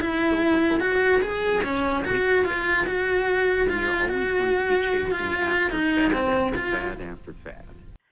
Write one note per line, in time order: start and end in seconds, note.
0.00 0.80 E4
0.80 1.20 F#4
1.22 1.62 G#4
1.63 2.04 C#4
2.04 2.44 F#4
2.44 2.85 F4
2.86 3.68 F#4
3.69 4.09 F4
4.09 5.10 F#4
5.10 5.70 F4
5.70 6.11 D#4
6.12 6.53 C4
6.55 6.96 F4